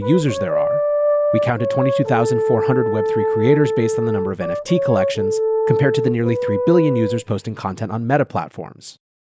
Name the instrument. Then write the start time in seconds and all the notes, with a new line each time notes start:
horn
0.00 B4
0.27 C#5
0.48 D5
1.56 C#5
2.05 A4
4.39 D5
4.66 C#5
5.15 A4
6.22 B4